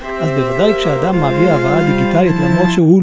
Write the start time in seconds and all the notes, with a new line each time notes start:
0.00 C4 G4 C5 E5
0.57 A#3
1.11 G#3 F4 F5
1.66 G3
2.21 F3 E4 A5